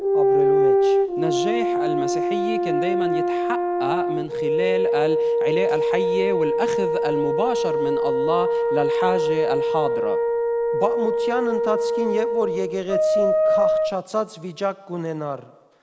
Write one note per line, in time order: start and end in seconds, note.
0.00 1.07 G4
1.07 4.29 F4
4.29 12.86 A#4
12.88 13.93 D#5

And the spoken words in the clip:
ապրելու մեջ نجاح المسيحية كان دائما يتحقق من خلال العلاقة الحية والأخذ المباشر من الله للحاجة الحاضرة բամության ընթացքին երբ որ եկեղեցին քաղճացած վիճակ կունենար